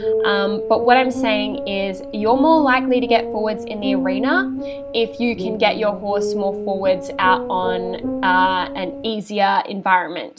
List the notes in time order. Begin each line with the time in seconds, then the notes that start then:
0.00 A3
0.76 A#3
1.14 C4
1.51 C#4
2.30 C4
3.06 A#3
3.82 C4
4.56 C#4
5.36 F#3
6.06 G#3
6.84 C#4
7.23 B3
7.62 A#3
8.02 C4
8.39 C#4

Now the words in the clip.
Um, but what I'm saying is, you're more likely to get forwards in the arena if you can get your horse more forwards out on uh, an easier environment.